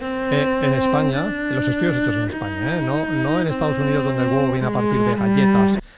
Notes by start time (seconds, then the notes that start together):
0.00 C4
1.13 D4
2.31 D#4
3.47 C4
4.60 G#3
5.16 G3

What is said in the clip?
Eh, en España, los estudios hechos en España, ¿eh? no, no en Estados Unidos donde el huevo viene a partir de galletas